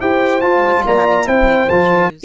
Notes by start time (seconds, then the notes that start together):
0.00 E4 G4 C5 G5
0.41 F4 A5
0.85 A#3 D5 A#5
1.25 C4 E4 C5 G5
1.69 F3 F4 A5